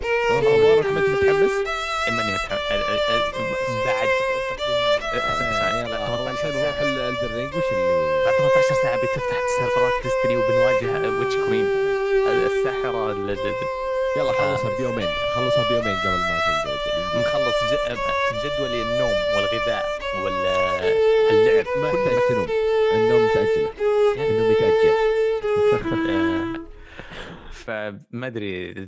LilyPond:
\new Staff \with { instrumentName = "violin" } { \time 4/4 \tempo 4 = 72 ais'8 a'8 g'4 e''4 d''4 | c''4. d''8 e''4 d''4~ | d''4 c''2 b'4 | c''4 g'2. |
c''2 d''4 e''4 | d''4. cis''8 d''2 | cis''4 a'4 b'4 a'4~ | a'8 gis'8 a'4. gis'8 e'4 | }